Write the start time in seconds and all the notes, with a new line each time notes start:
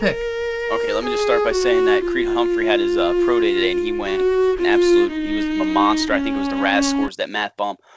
0.00 A#4
1.02 G#4
1.50 F#4
2.00 F4
4.05 F#4
4.59 F4
5.08 D#4
6.08 C#4